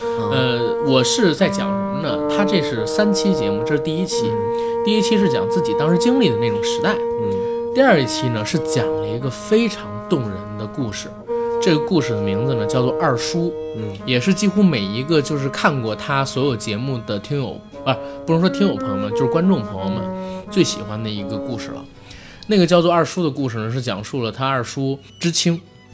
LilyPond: \new Staff \with { instrumentName = "bassoon" } { \time 4/4 \tempo 4 = 88 ais2 g4 d4 | dis2 ais2~ | ais2.~ ais8 dis'8~ | dis'8 dis4 gis2~ gis8~ |
gis8 ais4 dis2~ dis8~ | dis8 gis2.~ gis8~ | gis2 cis4 cis'8 c'8 | ais8 gis8 fis4 gis4 cis4 | }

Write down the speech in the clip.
嗯。呃，我是在讲什么呢？他这是三期节目，这是第一期，嗯。第一期是讲自己当时经历的那种时代，嗯。第二一期呢是讲了一个非常动人的故事，这个故事的名字呢叫做《二叔》，嗯，也是几乎每一个就是看过他所有节目的听友啊，不能说听友朋友们，就是观众朋友们最喜欢的一个故事了。那个叫做二叔的故事呢，是讲述了他二叔知青，